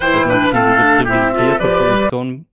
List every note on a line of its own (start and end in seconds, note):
0.00 0.54 E3
0.00 0.28 E4
0.00 0.25 C5
0.00 0.50 G5
0.28 0.52 D4
0.28 0.53 B4
0.51 1.07 A3
0.51 0.78 C4
0.51 1.04 A4
0.51 1.04 F5
0.78 1.05 D4
1.04 1.59 C4
1.04 1.32 E4
1.04 1.30 G4
1.04 1.59 E5
1.32 1.58 F4
1.32 1.59 A4
1.59 1.86 F3
1.59 2.10 G4
1.59 2.10 B4
1.59 2.10 D5
1.87 2.10 G3